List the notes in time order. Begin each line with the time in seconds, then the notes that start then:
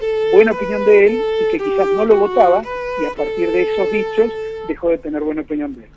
0.00 A4
0.51 B4
1.06 A4
1.58 G4
2.10 F#4
2.63 B4
3.16 A4